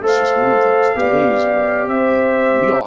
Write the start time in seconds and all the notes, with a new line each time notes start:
0.00 A3 A4 C5
0.06 F5
0.95 B3 G4 D5
1.86 C4 C5 E5